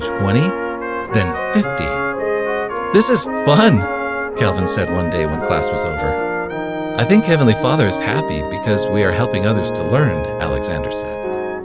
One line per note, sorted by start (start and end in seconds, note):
0.00 1.07 A#3
0.00 1.08 C#4
0.00 1.09 F4
0.00 0.80 A#4
0.80 1.07 C5
1.07 1.61 F#3
1.07 1.61 F#4
1.07 1.36 A#4
1.07 1.33 C#5
1.33 1.61 C5
1.33 1.60 D#5
1.61 2.16 C#3
1.61 2.42 G#4
1.61 2.12 C#5
1.61 2.16 F5
2.12 2.70 G#3
2.12 2.67 C5
2.12 2.69 D#5
2.45 2.70 F#4
2.69 3.23 A#3
2.69 3.24 F4
2.69 3.22 A#4
2.69 3.23 C#5
3.22 3.77 C4
3.22 3.78 D#4
3.22 5.11 G#4
3.22 3.76 D#5
3.76 4.32 C#4
3.76 4.34 C#4
3.76 4.30 F5
4.33 4.57 G#3
4.33 4.58 C4
4.33 5.41 D#5
4.57 4.84 A#3
4.57 4.85 C#4
4.86 5.13 C4
4.86 5.94 D#4
5.14 5.39 G3
5.14 5.39 G4
5.39 5.93 G#3
5.39 5.93 C5
5.39 6.49 F5
5.95 6.50 A#3
5.95 6.49 D4
5.95 8.62 A#4
6.49 7.56 D#3
6.49 11.63 D#4
6.49 8.11 G5
7.56 8.08 D#4
8.08 8.62 G3
8.08 8.64 A#5
8.62 11.62 G#3
8.62 11.59 C5
8.62 11.61 G#5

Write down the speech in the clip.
20, then 50. This is fun, Calvin said one day when class was over. I think Heavenly Father is happy because we are helping others to learn, Alexander said.